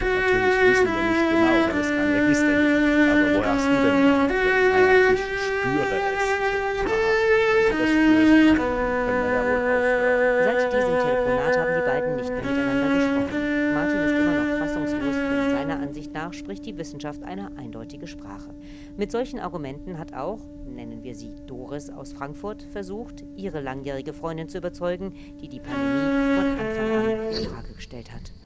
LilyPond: \new Staff \with { instrumentName = "cello" } { \time 4/4 \tempo 4 = 70 fis'4 e'4 d'2 | cis'4 fis'4 g'2 | a'4 dis'4 b2~ | b2~ b8 cis'4 d'8~ |
d'4. cis'4 d'4.~ | d'1~ | d'1~ | d'2 cis'4 a4 | }